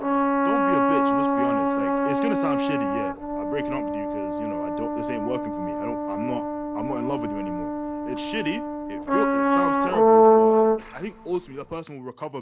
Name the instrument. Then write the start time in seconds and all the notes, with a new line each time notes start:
trombone
0.00 C#4
3.15 D4
9.06 C#4
9.94 A3